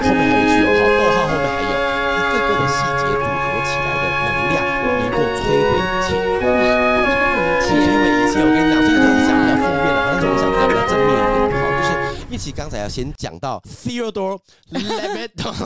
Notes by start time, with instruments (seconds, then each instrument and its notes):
0.00 tuba C4, cello D#4, flute G#4, oboe G#5
0.65 tuba G#3, cello G#4, flute C5
1.27 tuba C#4, flute C#5, oboe F5
2.58 tuba C#3
3.19 cello F4, oboe G#5
4.49 tuba C#4
4.83 tuba B3
5.11 tuba A#3, cello F#4, oboe A#5
5.43 tuba G#3, flute B4
5.76 tuba F#3, flute C#5
6.09 flute A#4
6.40 tuba B3, flute D#5, oboe G#5
7.03 tuba C#4, cello F4, flute C#5
7.34 flute B4
7.65 tuba D4, flute A#4, oboe A#5
8.31 cello D#4, tuba D#4, oboe F#5
8.94 tuba C4, flute G#4
9.58 tuba C#4, cello C#4, oboe F5
10.21 tuba F#3, flute A#4, oboe D#5
10.54 cello C4
10.72 cello A#3
10.86 tuba G#3, cello C4, flute G#4
11.49 tuba C#3, cello F4, oboe C#5